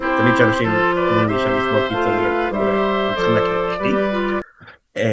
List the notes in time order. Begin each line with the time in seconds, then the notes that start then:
0.00 C4 E4 G4 C5
0.61 F3 F4 A4
0.95 B4 D5
1.27 C3 G4 C5 E5
1.89 A3 F4 F5
2.22 B4
2.50 G3 G4 C5 E5
3.14 F3 A4 D5
3.78 G3 G4 B4
4.11 F4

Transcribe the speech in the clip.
תמיד כשאנשים אומרים לי שאני שמאל קיצוני, אני קוראים להם, אתם צריכים להכיר את אשתי.